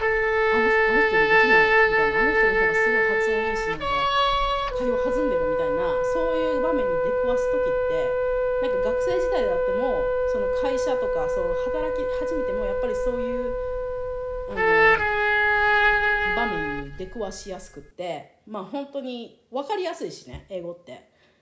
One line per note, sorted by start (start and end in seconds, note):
0.00 3.75 A4
3.79 4.70 C#5
4.70 14.55 B4
14.55 14.98 A4
14.98 16.85 G#4